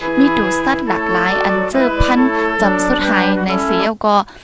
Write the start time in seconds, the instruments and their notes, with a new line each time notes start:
0.00 bassoon E3, clarinet E4, oboe G#4, flute B4
0.85 bassoon A3, oboe A4, flute C#5
1.28 bassoon G#3, clarinet F#4, flute D5
1.54 bassoon F#3
1.71 bassoon G#3, clarinet E4, oboe B4, flute E5
1.95 flute D5
2.15 bassoon A3, oboe A4, flute C#5
2.58 bassoon F#3, clarinet D4, flute D5
2.99 bassoon G3, oboe G4, flute B4
3.35 oboe F#4
3.45 clarinet C#4, oboe E4, flute A4
3.67 bassoon A3
3.78 bassoon G3